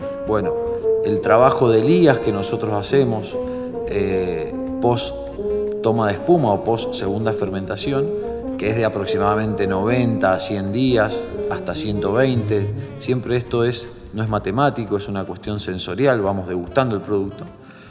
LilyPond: \new Staff \with { instrumentName = "tuba" } { \time 4/4 \tempo 4 = 146 cis'4 ais4 a4 ais4 | a4 ais2 fis4 | b4 ais8 gis8 ais4 c'4 | cis'4 gis2 cis'4~ |
cis'8 b8 ais8 gis8 fis4 gis4 | ais8 c'8 cis'4 a4 ais4 | c'4 cis'4. c'8 ais8 gis8 | fis8 dis8 gis4 gis,4 cis4 | }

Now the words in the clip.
Bueno, el trabajo de Elías que nosotros hacemos eh, post toma de espuma o post segunda fermentación, que es de aproximadamente 90 a 100 días, hasta 120. Siempre esto es, no es matemático, es una cuestión sensorial, vamos degustando el producto.